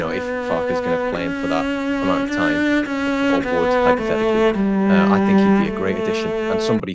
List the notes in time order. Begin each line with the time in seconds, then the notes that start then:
0.00 B3
1.16 C#4
2.28 D4
2.86 C#4
3.44 B3
3.97 A3
4.54 G3
5.65 A3